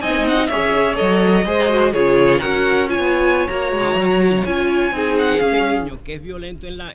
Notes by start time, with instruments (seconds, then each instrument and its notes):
0.00 cello C4, viola D#4, violin D#5 G#5
0.27 violin F#5
0.47 cello C#4, viola G#4, violin C#5 E5
0.95 cello F#3, viola A4, violin D#5
1.45 cello G#3, viola G#4, violin C5
1.69 viola F#4
1.92 cello C#3, viola F4, violin G#4 C#5
2.40 cello C#4, viola F#4, violin A#4 F#5
2.87 viola F4, violin C#5 G#5
2.98 cello B3
3.48 cello A#3, viola F#4, violin A#5
3.71 cello G#3
3.94 cello F#3
4.44 cello C#4, viola F4, violin G#5
4.91 cello C4, viola D#4, violin G#4
5.18 violin F#5
5.38 viola C#4, cello C#4, violin F5